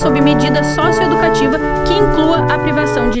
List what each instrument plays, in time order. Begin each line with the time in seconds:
0.00 tuba D3, trombone F#3, horn D4, trumpet A4
0.77 tuba C#3, trombone A3, horn E4
1.56 tuba D3, trombone D4, horn F#4
1.99 tuba C#3
2.35 tuba B2, trumpet B4
2.76 horn G#4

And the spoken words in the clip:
sob medida socioeducativa que inclua a privação de